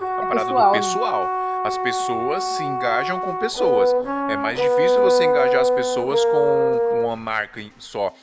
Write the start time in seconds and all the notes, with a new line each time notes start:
0.00 F#4
3.56 B3
4.04 C#4
4.56 B3
6.10 A#3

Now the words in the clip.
É a É parada pessoal, do né? pessoal. As pessoas se engajam com pessoas. É mais difícil você engajar as pessoas com uma marca só.